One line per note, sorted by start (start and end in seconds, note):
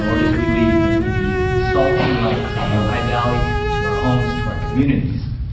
0.00 0.33 D#4
0.35 1.01 E4
1.01 2.34 F#4
2.34 4.83 G#4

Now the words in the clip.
Lord, as we leave, may we be salt and light to Ojai Valley, homes, to our communities.